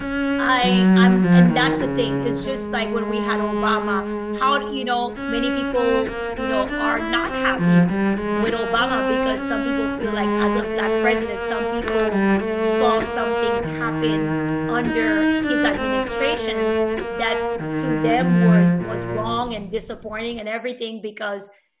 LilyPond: \new Staff \with { instrumentName = "cello" } { \time 4/4 \tempo 4 = 99 cis'4 fis4 f8 dis8 cis4 | gis1~ | gis8 cis'4 c'8 ais8 c'8 d'8 e'8 | c'8 f8 g8 gis8 ais8 c'4 cis'8~ |
cis'8 gis4 a4 ais4 a8 | g8 a4 ais4 dis4.~ | dis8 dis'4 d'8 c'8 ais8 a4 | ais4 dis4 f4 ais,4 | }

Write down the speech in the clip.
I I'm and that's the thing. It's just like when we had Obama, how you know, many people, you know, are not happy with Obama because some people feel like as a black president, some people saw some things happen under his administration that to them was was wrong and disappointing and everything because